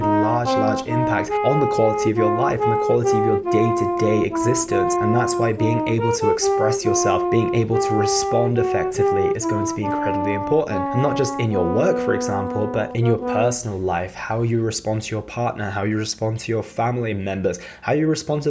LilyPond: \new Staff \with { instrumentName = "saxophone" } { \time 4/4 \tempo 4 = 141 dis'4 c'4 dis'4 gis'4~ | gis'4 f'4 gis'4 g'4 | f'2 e'4 f'4~ | f'4 dis'4 ais'8 a'8 g'4 |
f'2 g'2 | fis'4 g'4 e'4 d'4~ | d'4 cis'2 b4~ | b2~ b8 ais8 b4 | }